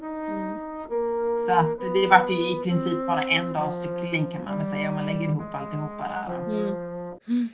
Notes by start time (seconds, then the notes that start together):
0.00 D#4
0.89 A#3
1.77 B3
2.67 C4
3.57 F3
4.46 G3
5.37 G#3
6.25 F3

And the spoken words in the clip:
Mm. Så att det vart ju i princip bara en dags cykling kan man väl säga om man lägger ihop alltihopa där. Mm.